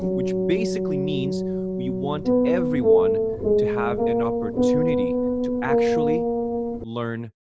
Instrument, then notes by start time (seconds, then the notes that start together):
tuba
0.00 F#3
2.24 B3
2.81 A3
3.43 G#3
3.97 A#3
4.56 B3
5.67 A#3